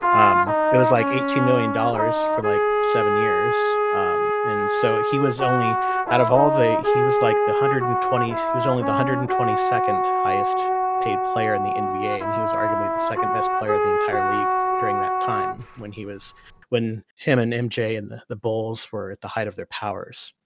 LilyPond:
\new Staff \with { instrumentName = "trombone" } { \time 4/4 \tempo 4 = 123 f'4 dis'4 cis'2 | dis'4 gis'2.~ | gis'2. fis'4~ | fis'8 e'8 dis'4 gis'2 |
fis'4 e'4 cis'4 fis'4~ | fis'1~ | fis'4 e'2 fis'4 | gis'4 fis'2. | }